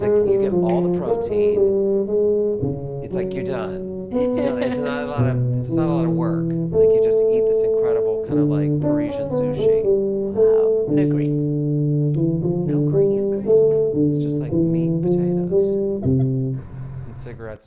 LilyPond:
\new Staff \with { instrumentName = "tuba" } { \time 4/4 \tempo 4 = 116 gis8 g8 f4 ais8 gis8 g4 | gis4 cis4 fis2 | b2 b,4 e4~ | e4 a2. |
d4 d'8 cis'8 b8 a8 g4 | a4 d2~ d8 e8 | f8 d8 g4 a4 d4 | e4 f4 g4 c4 | }